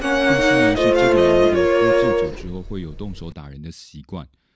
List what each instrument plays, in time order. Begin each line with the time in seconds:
0.00 cello A#3, viola C#4, horn C#5, violin F#5
0.38 viola D#4
0.75 cello A3, viola F4, horn C5, violin D#5
0.95 violin F5
1.16 violin D#5
1.54 cello A#3, horn A#4, violin C#5